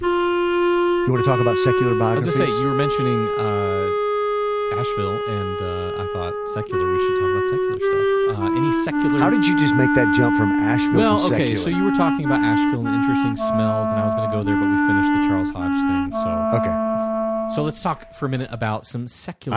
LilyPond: \new Staff \with { instrumentName = "clarinet" } { \time 4/4 \tempo 4 = 108 f'2 fis'2 | gis'1~ | gis'1 | fis'2 g'4 e'4 |
d'1~ | d'4 cis'4 d'4 cis'4 | a2 d'2 | cis'4 a2. | }